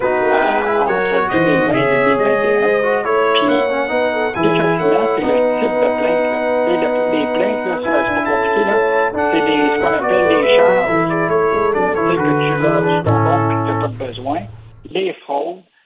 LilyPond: <<
  \new Staff \with { instrumentName = "trumpet" } { \time 4/4 \tempo 4 = 138 b'2 cis''4 dis''4 | e''4 dis''2 cis''4 | fis''2 gis''4 fis''4~ | fis''1~ |
fis''2 gis''4 a''4~ | a''4 fis''2 d''4 | e''4. d''8 cis''4 d''8 cis''8 | b'2 a'2 | }
  \new Staff \with { instrumentName = "horn" } { \time 4/4 fis'4 gis'4 ais'4 c''4 | cis''2 c''4 cis''4~ | cis''4 b'8 a'8 gis'4 cis''4 | b'1~ |
b'2. a'4 | cis''4 a'2 b'4~ | b'4 a'8 gis'8 a'2~ | a'4 gis'4 e'2 | }
  \new Staff \with { instrumentName = "trombone" } { \time 4/4 dis'4. e'8 fis'2 | gis'2~ gis'8 fis'8 e'4~ | e'8 cis'8 dis'4 e'2 | dis'1~ |
dis'2 e'2~ | e'4 d'4. e'8 fis'4 | b4 e'2 d'8 e'8 | fis'4 e'8 d'8 cis'2 | }
  \new Staff \with { instrumentName = "tuba" } { \time 4/4 b8 ais8 gis4 fis4 e8 dis8 | cis4 gis2 a4 | ais4 b4 e4 a4 | b1~ |
b2 e'8 d'8 cis'4 | a4 d'4. cis'8 b8 a8 | gis8 fis8 e4 a8 gis8 fis8 e8 | d4 e4 a,2 | }
>>